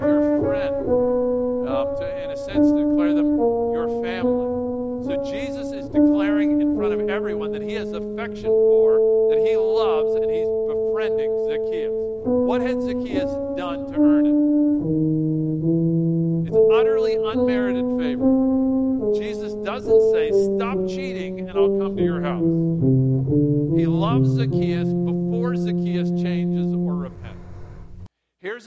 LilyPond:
\new Staff \with { instrumentName = "tuba" } { \time 4/4 \tempo 4 = 71 d'8 cis'8 b4 cis'4 d'4 | ais4 b4 cis'4 d'4 | gis2 a2~ | a2~ a8 b4 cis'8~ |
cis'8 d'4 dis4 e4 a8~ | a8 b4 c'4 gis4 a8 | g8 fis4 g8 f8 e8 c8 d8 | e8 c8 f2. | }